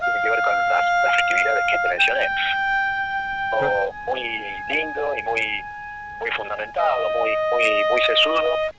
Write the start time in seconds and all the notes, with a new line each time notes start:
0.00 F5
1.97 G5
3.87 G#5
6.77 D#5